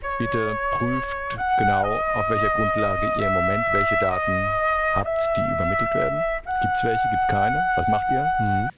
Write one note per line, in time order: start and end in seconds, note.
0.02 1.37 C#5
1.37 1.83 F#5
1.83 3.19 D#5
3.19 4.10 E5
4.10 5.02 D#5
5.04 6.41 E5
6.45 8.70 F#5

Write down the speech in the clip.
bitte prüft genau, auf welcher Grundlage ihr im Moment welche Daten habt, die übermittelt werden. Gibt es welche, gibt es keine? Was macht ihr? Mhm.